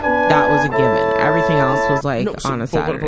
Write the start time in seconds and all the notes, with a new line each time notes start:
0.00 B3 D4 B4 G#5
0.70 A3 E4 C#5 A5